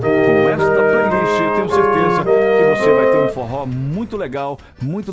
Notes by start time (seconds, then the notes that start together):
0.00 D#3 A#3 G4 D#5
0.54 G3 D#4 A#4
1.10 G#3 G#4 C5
1.69 G3 F4 C#5
1.96 F3
2.22 G3 A#3 A#4 D#5
2.77 A3 C4 C5